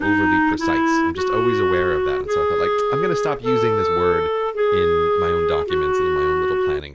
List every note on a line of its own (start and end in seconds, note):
0.00 0.56 D#4
0.57 1.14 E4
1.14 2.24 F#4
2.24 3.38 G#4
3.43 4.54 A4
4.54 5.66 G#4
5.66 6.79 F#4